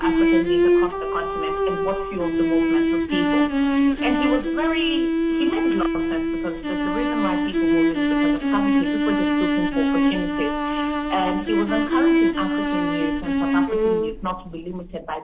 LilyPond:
\new Staff \with { instrumentName = "viola" } { \time 4/4 \tempo 4 = 136 e'4 f'4 g'2~ | g'4 e'2 d'4 | cis'4 d'4 e'2~ | e'2. d'4~ |
d'4 e'4 d'4 cis'4 | d'2 cis'4 d'4~ | d'2 e'8 d'8 e'4 | d'2 cis'4 a4 | }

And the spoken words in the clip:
African youth across the continent and what fuels the movement of people. And he was very, he made a lot of sense because says the reason why people move is because of poverty. People are just looking for opportunities. And he was encouraging African youth and South African youth not to be limited by